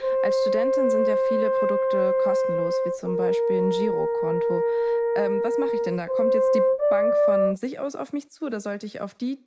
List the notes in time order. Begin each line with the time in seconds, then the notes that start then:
0.00 C5
3.03 A#4
6.06 C5
6.78 D5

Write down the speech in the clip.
Als Studentin sind ja viele Produkte kostenlos, wie zum Beispiel ein Girokonto. Ähm, was mache ich denn da? Kommt jetzt die Bank von sich aus auf mich zu oder sollte ich auf die